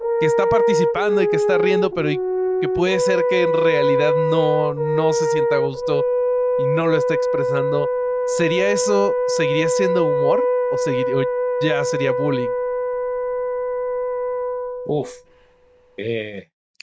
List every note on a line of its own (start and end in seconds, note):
0.00 0.94 A#4
0.94 1.89 G#4
1.91 2.86 F#4
2.86 4.76 B4
4.77 5.72 A#4
5.73 15.25 B4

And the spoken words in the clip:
que está participando y que está riendo, pero y- que puede ser que en realidad no, no se sienta a gusto y no lo está expresando. ¿Sería eso, seguiría siendo humor o, seguiría, o ya sería bullying? Uf. Eh,